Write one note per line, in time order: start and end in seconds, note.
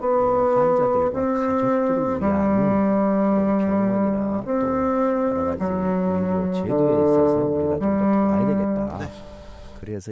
0.00 1.11 B3
1.13 2.20 C4
2.20 4.42 G3
4.45 5.56 C4
5.59 6.66 F#3
6.66 7.77 D3
7.79 8.90 G3